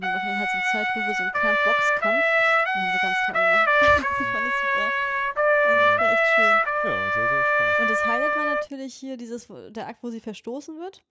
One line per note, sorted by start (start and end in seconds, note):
0.02 1.33 F#5
1.33 2.00 D5
2.01 2.65 E5
2.65 3.32 F#5
3.34 3.66 E5
3.66 3.99 D5
4.02 5.35 C#5
5.35 5.98 D5
5.98 6.64 E5
6.65 8.65 D5